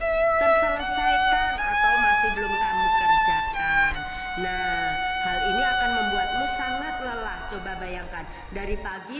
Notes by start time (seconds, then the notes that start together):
0.00 E5
0.79 F#5
1.58 G#5
2.35 A5
3.53 G5
3.94 F#5